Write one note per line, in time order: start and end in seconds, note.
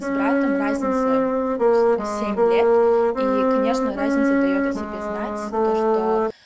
0.00 0.79 C#4
0.80 1.58 C4
1.58 1.97 A#3
1.97 2.35 G#3
2.35 3.14 A#3
3.14 3.93 C4
3.95 4.74 C#4
4.74 5.51 G#3
5.51 6.30 A3